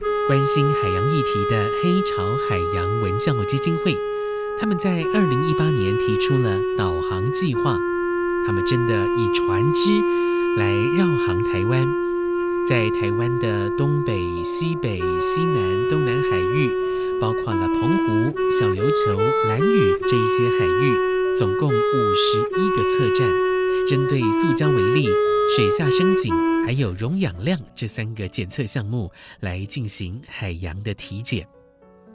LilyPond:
\new Staff \with { instrumentName = "clarinet" } { \time 4/4 \tempo 4 = 72 gis'1~ | gis'2 fis'2~ | fis'4 f'2.~ | f'1~ |
f'2 fis'2~ | fis'4 e'4 fis'8 gis'8 a'8 g'8 | fis'2 gis'4 fis'4~ | fis'4 e'8 fis'8 gis'4 fis'8 e'8 | }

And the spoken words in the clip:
关心海洋议题的黑潮海洋文教基金会，他们在二零一八年提出了导航计划。他们真的以船只来绕航台湾。在台湾的东北、西北、西南、东南海域，包括了澎湖、小琉球、兰屿这一些海域，总共五十一个测站，针对塑胶微粒、水下深井还有溶氧量这三个检测项目来进行海洋的体检。